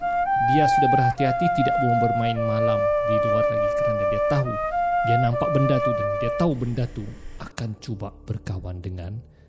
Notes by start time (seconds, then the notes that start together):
0.00 F5
0.25 G5
1.17 F5
2.35 D5
4.43 D#5
4.71 F5
5.31 D5